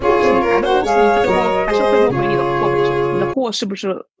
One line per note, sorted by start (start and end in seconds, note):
0.00 0.19 C#4
0.00 0.63 F4
0.00 0.41 G#4
0.00 0.63 C#5
0.22 0.43 C4
0.41 0.83 A#3
0.41 0.62 A#4
0.63 0.82 F#4
0.63 0.83 C5
0.63 0.84 F#5
0.82 1.24 G#3
0.82 1.24 G#4
0.82 1.67 C#5
0.82 1.27 F5
1.26 1.69 F#3
1.26 1.67 A#4
1.26 2.11 D#5
1.67 2.08 G#3
1.67 2.09 G#4
1.67 2.10 C5
2.08 3.33 C#3
2.08 3.33 F4
2.08 3.33 G#4
2.08 3.33 C#5